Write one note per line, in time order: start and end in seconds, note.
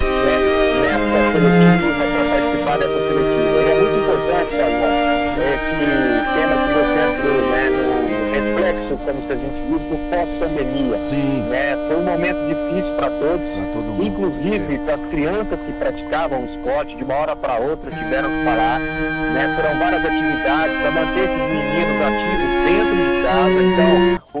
0.00 0.42 C4
0.00 1.79 D#4
0.00 0.89 G4
0.00 0.87 D#5
0.46 0.90 A#3
0.87 1.34 G#3
0.87 1.34 C5
0.87 2.66 F5
1.34 1.79 F3
1.34 1.79 G#4
1.79 2.68 A#3
1.79 2.69 D4
1.79 6.25 A#4
2.68 4.47 D#3
2.68 4.49 G4
2.68 4.47 D#5
4.49 5.36 A#3
4.49 5.37 D4
4.49 5.38 F5
5.36 5.81 D#4
5.36 6.26 D#4
5.36 8.51 G5
5.85 6.25 D4
6.25 6.70 C4
6.25 7.17 D4
6.25 7.15 D5
6.72 7.16 B3
7.16 7.58 C4
7.16 8.96 D#4
7.16 8.07 G4
7.58 8.03 A#3
8.07 8.96 G#3
8.07 8.95 C5
8.51 17.91 F5
8.95 17.91 A#3
8.95 17.89 D4
8.95 20.60 A#4
17.89 19.70 D#3
17.89 22.36 D#4
17.89 21.47 G5
19.71 20.59 D#4
20.59 21.49 C4
20.59 22.39 C5
21.47 22.40 G#3
21.47 23.26 G#5
22.36 23.29 C#4
22.36 23.26 F4
22.36 24.17 C#5
23.28 24.17 F#3
23.28 23.73 F#4
23.28 24.17 A#5
23.73 24.17 F4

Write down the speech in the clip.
né, nessa seletiva, para participar dessa seletiva. E é muito importante, Casal, uhum. esse tema que você entrou, né, no reflexo, como a gente diz, do pós-pandemia. Sim. Né? Foi um momento difícil para todos, todo mundo, inclusive para as crianças que praticavam esporte, de uma hora para outra tiveram que parar né? Foram várias atividades para manter esses meninos ativos dentro de casa. Então, uhum.